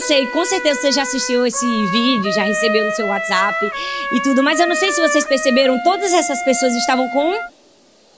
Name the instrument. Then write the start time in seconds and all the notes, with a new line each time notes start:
trumpet
0.00 B4
1.52 C#5
2.23 D#5
2.98 E5
3.72 C#5
4.51 D#5
4.86 D5
5.25 D#5
5.63 F5